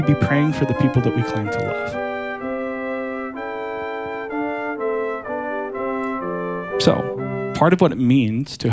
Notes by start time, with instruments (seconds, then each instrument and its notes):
0.00 tuba B3, trombone G4, horn D5, trumpet G5
0.26 trombone F4
0.48 tuba C4, trombone D#4, horn C5, trumpet G#5
0.74 tuba D4, trombone F4
0.95 tuba D#4, trombone G4, horn A#4, trumpet G5
1.20 trombone A4, horn C5
1.44 tuba A#3, trombone A#4, horn D5, trumpet F5
1.66 trombone G#4
1.91 tuba B3, trombone G4, trumpet G5
2.40 tuba C4, horn C5, trumpet E5
3.33 tuba C#4, trombone E4, horn A4, trumpet G5
4.29 tuba D4, trombone D4, trumpet F5
4.76 tuba A3, trombone C4, trumpet E5
5.23 tuba B3, trombone D4, trumpet D5
5.48 horn G4
5.71 trombone C4, tuba C4, trumpet E5
6.20 tuba F3, horn A4, trumpet D5
6.70 tuba G3, trombone B3, horn G4
7.16 tuba C3, trombone G3, trumpet E5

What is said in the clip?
be praying for the people that we claim to love? So, part of what it means to